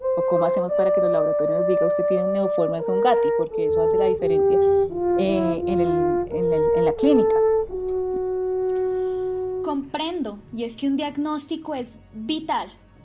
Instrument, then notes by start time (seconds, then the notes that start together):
horn
0.00 C5
0.68 D5
2.78 A#4
3.51 A4
4.19 G4
4.90 F4
5.24 E4
5.57 F4
6.29 A#4
6.96 A4
7.69 F#4